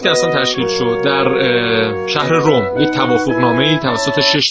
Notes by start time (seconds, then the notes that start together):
0.00 B3 F#4 D#5
0.53 F#3 A#3 C#5
2.18 B3 D#5
2.45 C#4 E5
2.75 D#4 B4 F#5
3.00 F#4
3.27 E4 G#5
3.82 C#4 C#5 A5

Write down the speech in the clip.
که اصلا تشکیل شد؟ در شهر روم یک توافق نامه ای توسط 6